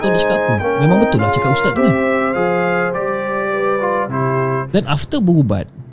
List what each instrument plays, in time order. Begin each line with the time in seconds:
0.00 tuba G#3, trombone D#4, horn C5, trumpet G#5
0.59 tuba A#3, trombone C#4, horn A#4, trumpet G5
0.88 tuba C4, trombone D#4
1.16 tuba C#4, trombone F4, horn G#4, trumpet F5
1.48 horn A#4
1.75 tuba C4, trombone G4, horn C5, trumpet E5
2.33 tuba F3, trombone G#4, trumpet F5
2.93 tuba G3, trombone G4, trumpet D5
3.50 horn B4
3.80 trombone F4
4.07 tuba C3, trombone E4, horn G4, trumpet C5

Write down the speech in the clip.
tahu nak cakap apa. Memang betul lah cakap ustaz tu kan. Dan after berubat